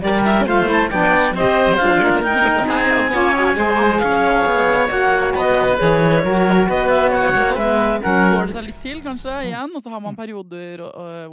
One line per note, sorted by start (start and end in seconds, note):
0.00 0.46 G3
0.00 0.44 G4
0.00 0.46 A#4
0.00 0.23 D5
0.24 0.46 E5
0.45 0.91 A3
0.45 0.65 F4
0.45 0.90 C5
0.45 0.70 F5
0.65 0.87 E4
0.65 0.90 A5
0.90 1.33 B3
0.90 1.34 D4
0.90 1.34 D5
0.90 1.34 G5
1.33 1.78 C4
1.33 1.78 G4
1.33 2.01 C5
1.33 1.76 D#5
1.76 2.21 D4
1.76 2.23 F4
1.76 2.20 F5
2.02 2.66 A#4
2.21 2.66 D#4
2.21 3.11 D#4
2.21 2.68 G5
2.66 3.13 C4
2.66 3.10 G#4
2.66 3.99 G#5
3.11 3.57 C#4
3.11 3.33 F4
3.11 3.57 C#5
3.35 3.55 F#4
3.55 4.02 G#3
3.55 4.88 G#4
3.55 4.01 C5
3.99 4.45 C#4
3.99 5.34 C#5
3.99 4.87 F5
4.45 4.90 B3
4.88 5.34 A#3
4.88 5.77 F#4
4.88 5.35 F#5
5.34 5.79 B3
5.34 6.22 B4
5.34 5.78 D#5
5.77 6.24 E3
5.77 6.21 G#4
5.77 6.67 C#5
6.23 6.68 F#3
6.23 7.57 F#4
6.23 6.68 A#4
6.68 7.34 B3
6.68 7.11 B4
6.68 6.88 D#5
6.88 7.11 E5
7.11 7.54 C#5
7.11 7.56 F#5
7.34 7.56 A#3
7.54 8.01 G#3
7.54 8.01 B3
7.54 7.98 B4
7.54 8.01 E5
8.01 8.49 F#3
8.01 8.45 C#4
8.01 8.47 A#4
8.01 8.46 F#5